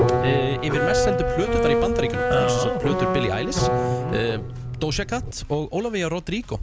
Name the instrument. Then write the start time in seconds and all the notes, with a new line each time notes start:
double bass
0.00 B2
0.73 B3
1.44 A#3
2.13 B3
2.87 F#3
3.57 B2